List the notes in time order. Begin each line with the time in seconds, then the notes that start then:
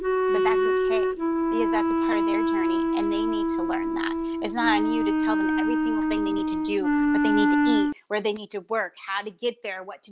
0.00 F#4
1.16 E4
4.55 D#4
6.80 D4